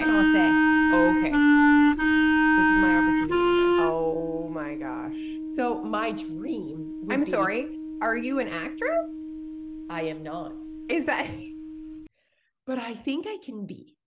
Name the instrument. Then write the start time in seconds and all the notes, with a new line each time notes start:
clarinet
0.00 D#4
1.30 D4
1.96 D#4
3.28 F4
3.91 D#4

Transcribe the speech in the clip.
En français. Okay. This is my opportunity, you guys. Oh my gosh. So my dream. I'm be, sorry. Are you an actress? I am not. Is that? but I think I can be.